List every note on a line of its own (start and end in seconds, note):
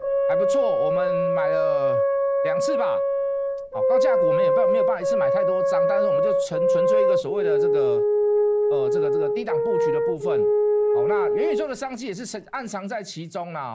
0.00 3.70 C#5
3.72 4.99 C5
4.99 6.47 C#5
6.50 7.24 C5
7.25 9.47 G#4
9.47 10.19 A#4
10.19 11.67 G#4